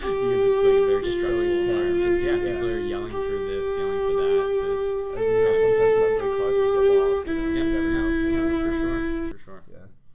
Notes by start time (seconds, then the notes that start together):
0.01 G4
1.03 F4
3.11 G4
5.16 A4
6.20 G4
7.26 E4